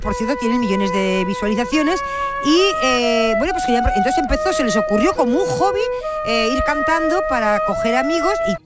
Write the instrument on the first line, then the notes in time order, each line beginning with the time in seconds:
flute
0.02 B4
1.71 C#5
2.56 D#5
3.01 E5
3.46 F#5
4.28 D#5
5.15 B4
6.01 D#5
7.71 E5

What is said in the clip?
por cierto, tienen millones de visualizaciones. Y, eh, bueno, pues querían, entonces empezó, se les ocurrió como un hobby eh, ir cantando para coger amigos y